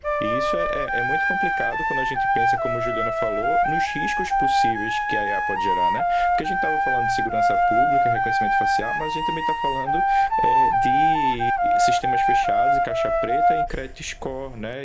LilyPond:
\new Staff \with { instrumentName = "flute" } { \time 4/4 \tempo 4 = 140 d''2 g''2 | a''4 g''4 e''2 | f''8 g''8 gis''4 g''4 gis''4~ | gis''4 ais''4 f''4 g''4~ |
g''4 f''2 g''4~ | g''8 gis''8 ais''2 g''4 | a''4 g''4 a''8 g''8 f''4 | g''4 f''4 e''4 f''4 | }